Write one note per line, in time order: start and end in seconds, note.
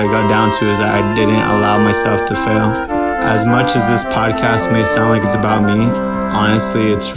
0.00 0.61 E4
0.00 0.59 G4
0.00 1.14 C5
0.00 0.59 A#5
0.59 2.30 F4
0.59 0.89 F4
0.59 1.73 A5
0.89 1.16 E4
1.16 1.45 D4
1.16 2.31 D5
1.45 1.73 C4
1.73 2.29 A#3
1.73 2.87 G5
2.29 2.86 C4
2.29 2.87 E4
2.29 2.59 C5
2.59 2.87 A#4
2.87 3.16 D4
2.87 3.15 F4
2.87 3.44 A4
2.87 4.02 F5
3.16 3.44 C4
3.16 3.45 E4
3.45 3.73 B3
3.45 3.73 D4
3.45 4.30 G4
3.73 4.02 G3
3.73 4.01 B3
4.01 4.87 C4
4.01 4.32 C4
4.01 4.59 E5
4.30 4.59 A3
4.30 5.44 A4
4.59 4.87 F3
4.59 5.45 D5
4.87 5.16 D3
4.87 5.02 B3
5.02 5.16 A3
5.18 5.45 G3
5.18 5.75 B3
5.45 5.73 G2
5.45 5.60 G4
5.45 7.15 C5
5.61 5.75 F4
5.74 7.15 C3
5.74 7.15 G3
5.74 7.15 E4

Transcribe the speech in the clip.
I got down to is that I didn't allow myself to fail. As much as this podcast may sound like it's about me, honestly, it's